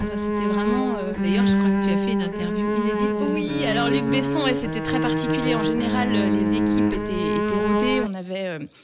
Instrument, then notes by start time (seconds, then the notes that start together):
cello
0.00 G#3
1.16 G3
2.32 G#3
3.47 C#3
4.63 D#3
5.77 G#2
6.93 G#3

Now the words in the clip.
Enfin c'était vraiment... euh, D'ailleurs, je crois que tu as fait une interview inédite de oui, Luc- alors Luc Besson, ouais, c'était très particulier. En général, euh, les équipes étaient, étaient rodées. On avait euh,